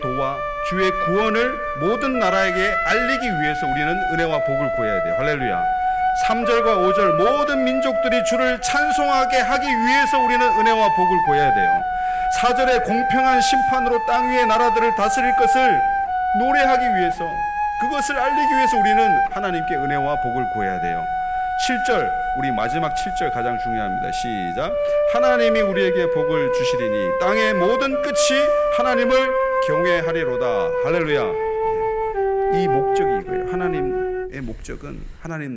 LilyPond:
\new Staff \with { instrumentName = "flute" } { \time 4/4 \tempo 4 = 56 d''2 e''4 fis''4 | e''4 fis''4 d''4 e''4 | fis''4 a''4. g''8 fis''4 | g''4 a''4 g''4 fis''4 |
gis''4 a''8 g''8 fis''2~ | fis''2. d''4 | b'4 c''4 d''4 c''4 | b'4 a'4 g'4 fis'4 | }